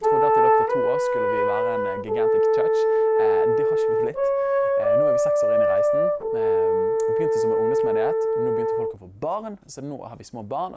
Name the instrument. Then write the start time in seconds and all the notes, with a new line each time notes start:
horn
0.01 A4
0.68 B4
2.07 A4
4.14 C#5
4.83 D5
6.21 A4